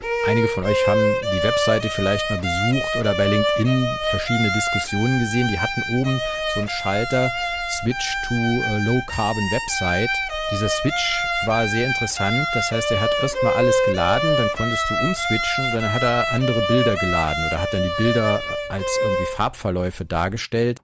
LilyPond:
\new Staff \with { instrumentName = "violin" } { \time 4/4 \tempo 4 = 99 ais'4 c''4 d''4 dis''4 | f''8 dis''8 d''4 dis''4 f''4 | g''2 dis''4 f''4~ | f''4 g''2 ais''4 |
g''4 dis''4 f''4 g''4 | f''4 d''4 c''4 d''4 | e''4 f''4 e''4 d''4 | e''8 f''8 d''2 c''4 | }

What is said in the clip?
Einige von euch haben die Webseite vielleicht mal besucht oder bei LinkedIn verschiedene Diskussionen gesehen. Die hatten oben so einen Schalter Switch to Low Carbon Website. Dieser Switch war sehr interessant. Das heißt, er hat erstmal alles geladen, dann konntest du umswitchen, dann hat er andere Bilder geladen oder hat dann die Bilder als irgendwie Farbverläufe dargestellt.